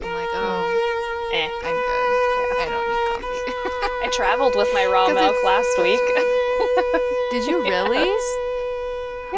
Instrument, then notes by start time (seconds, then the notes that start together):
violin
0.02 A#4
1.62 B4
2.66 A#4
3.22 B4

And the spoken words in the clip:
I'm like, mm. "Oh, mm. eh. I'm good. Yeah. I don't need coffee." I traveled with my raw milk last week. Wonderful. Did you really? Yes. Oh